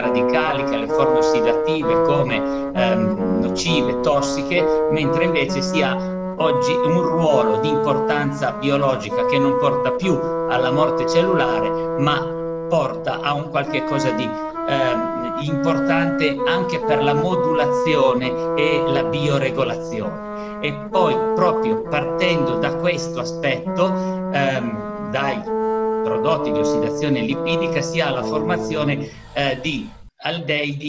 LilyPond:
\new Staff \with { instrumentName = "bassoon" } { \time 4/4 \tempo 4 = 66 b,8 cis8 dis4 e8 cis8 fis8 fis,8 | b,8 cis8 dis8 e8 fis4 b4 | a4 gis4 b4 e4~ | e2. dis'4 |
e'4 cis'4 b8 a8 b4 | e2 gis4 a4 | e2 fis4 gis4 | a4 d4 e4 a,4 | }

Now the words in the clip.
radicaliche, alle forme ossidative come ehm, nocive, tossiche, mentre invece si ha oggi un ruolo di importanza biologica che non porta più alla morte cellulare, ma porta a un qualche cosa di eh, importante anche per la modulazione e la bioregolazione. E poi proprio partendo da questo aspetto, ehm, dai prodotti di ossidazione lipidica, si ha la formazione eh, di aldeidi,